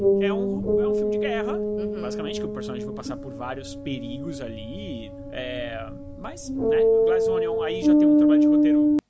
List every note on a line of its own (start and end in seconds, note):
0.00 0.60 G3
0.65 3.05 G#3
3.05 6.62 C#4
6.62 7.81 A3
7.81 8.99 D4